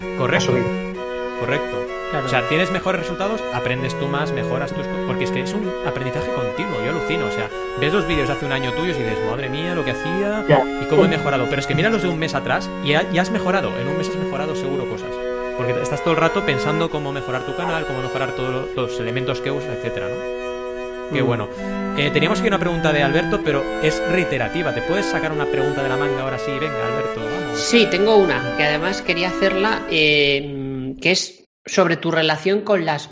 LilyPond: <<
  \new Staff \with { instrumentName = "violin" } { \time 4/4 \tempo 4 = 64 cis''4 dis''4 e''4 dis''4 | cis''2 dis''4 f''4 | fis''2 gis''4 f''4~ | f''4 cis''2. |
dis''4 f''4 fis''2 | dis''2. e''4 | g''4 fis''4 g''4 fis''4 | e''4 fis''4 g''8. fis''16 e''4 | }
  \new Staff \with { instrumentName = "violin" } { \time 4/4 ais'4 b'4 cis''4 b'4~ | b'4 ais'4 b'2 | cis''4 b'8 a'8 gis'2~ | gis'4 ais'2. |
b'2 cis''2 | b'1~ | b'4 c''4 b'4 a'8 b'8 | cis''4 d''2 cis''4 | }
  \new Staff \with { instrumentName = "viola" } { \time 4/4 fis'1 | gis'4 fis'2 gis'4 | fis'8 e'8 dis'2 cis'4~ | cis'2 fis'2~ |
fis'4 gis'4 fis'2~ | fis'2. b4 | e'2 d'8 e'8 fis'8 g'8 | a'2 d'4 e'4 | }
  \new Staff \with { instrumentName = "cello" } { \time 4/4 fis4 b4 ais4 b4 | e4 fis4 b4 gis4 | ais4 b4 c'4 cis'4 | cis4 fis2. |
b4 ais8 gis8 ais2 | b2. g8 fis8 | e4 a4 b8 cis'8 d'4 | a4 d'8 cis'8 b4 cis'4 | }
>>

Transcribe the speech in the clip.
Correcto. Correcto. Claro. O sea, tienes mejores resultados, aprendes tú más, mejoras tus... Porque es que es un aprendizaje continuo, yo alucino. O sea, ves los vídeos de hace un año tuyos y dices, madre mía, lo que hacía y cómo he mejorado. Pero es que mira los de un mes atrás y ya has mejorado. En un mes has mejorado seguro cosas. Porque estás todo el rato pensando cómo mejorar tu canal, cómo mejorar todo lo- todos los elementos que usas, etcétera, ¿no? Qué Mm. bueno. Eh, teníamos aquí una pregunta de Alberto, pero es reiterativa. ¿Te puedes sacar una pregunta de la manga ahora sí? Venga, Alberto, vamos. Sí, tengo una que además quería hacerla, eh, que es sobre tu relación con las